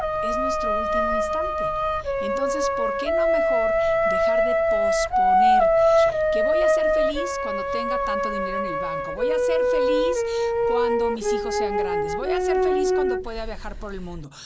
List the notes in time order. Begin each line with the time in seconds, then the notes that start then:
0.00 D#5
2.04 C#5
3.05 E5
5.10 F#5
5.59 E5
6.11 D#5
7.14 C#5
9.17 B4
10.15 A#4
11.20 G#4
12.21 F#4